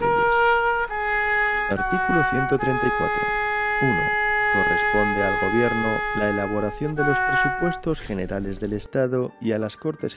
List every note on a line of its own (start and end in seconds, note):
0.00 0.87 A#4
0.89 1.75 G#4
1.75 2.58 F#4
2.58 6.93 G#4
6.96 7.83 F#4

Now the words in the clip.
leyes. Artículo 134. 1. Corresponde al Gobierno la elaboración de los presupuestos generales del Estado y a las Cortes